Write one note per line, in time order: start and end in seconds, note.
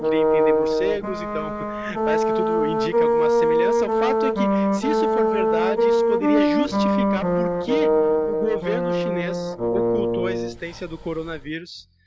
0.00 0.95 D#3
1.02 1.94 G#3
1.94 2.89 A3
2.91 3.85 A#3
3.85 4.33 A3
4.35 4.81 G3
4.81 5.75 A3
5.75 6.19 A#3
6.19 6.67 D4
6.71 7.18 G3
7.21 7.66 F3
7.66 8.61 D#3
8.61 9.56 F3
9.57 10.52 A#2